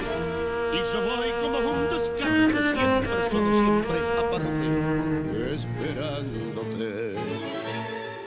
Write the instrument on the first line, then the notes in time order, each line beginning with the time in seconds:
cello
0.00 A#3
2.23 D#4
2.52 D4
2.75 C4
3.05 A#3
3.30 G#3
3.83 A#3
4.36 D#3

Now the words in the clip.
Y yo voy como un descarte, siempre solo, siempre aparte, esperándote.